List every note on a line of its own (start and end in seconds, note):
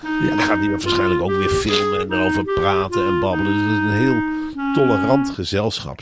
0.02 0.83 D#4
0.83 1.24 F4
1.25 1.65 G4
1.65 2.06 G#4
2.07 2.44 D#4
2.44 2.85 G4
2.89 3.29 F4
3.29 4.52 D#4
4.54 5.34 C#4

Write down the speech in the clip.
Ja. En dan gaat hij dan waarschijnlijk ook weer filmen en erover praten en babbelen. Dus dat is een heel tolerant gezelschap.